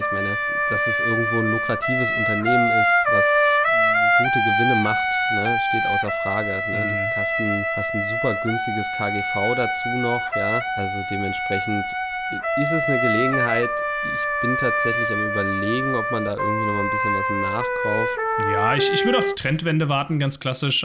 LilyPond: \new Staff \with { instrumentName = "trumpet" } { \time 4/4 \tempo 4 = 99 d''2. e''4 | f''4 d''4 e''8 f''8 g''4 | fis''4 g''4 e''2~ | e''2 fis''2~ |
fis''4 e''8 fis''2~ fis''8~ | fis''8 e''4. d''16 e''16 d''4.~ | d''2. c''4~ | c''4 b'4 a'4 g'4 | }